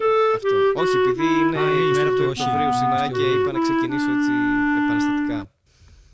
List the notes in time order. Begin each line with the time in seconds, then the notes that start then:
0.00 A4
0.41 G4
0.75 F#4
1.14 E4
1.54 F#4
2.36 B3
3.10 F#4
3.51 E4
3.87 D4